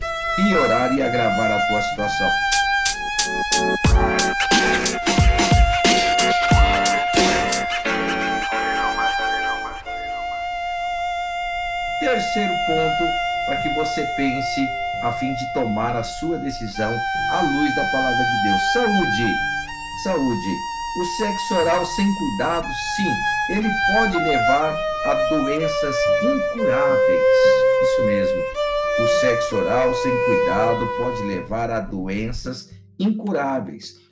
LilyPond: \new Staff \with { instrumentName = "violin" } { \time 4/4 \tempo 4 = 61 e''4 f''4 g''4 gis''4 | g''4 f''2. | g''2 f''2~ | f''1~ |
f''4 g''2. | ais''2. gis''4 | g''8 f''8 dis''4 d''4 c''4~ | c''4 d''4 b'2 | }